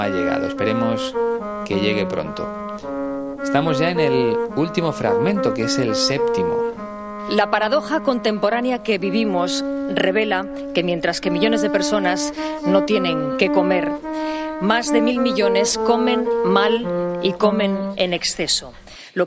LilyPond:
\new Staff \with { instrumentName = "bassoon" } { \time 4/4 \tempo 4 = 107 cis'4 c'4 ais8 gis8 fis4 | gis4 cis4 cis'8 c'8 ais4 | gis4 ais8 c'8 cis'8 c'8 ais4 | gis1 |
cis'1 | d'2 dis'8 d'8 c'4 | d'4 dis'4. d'8 c'8 ais8 | a4 ais4 f4 g4 | }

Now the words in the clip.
ha llegado. Esperemos que llegue pronto. Estamos ya en el último fragmento, que es el séptimo. La paradoja contemporánea que vivimos revela que mientras que millones de personas no tienen qué comer, más de mil millones comen mal y comen en exceso, lo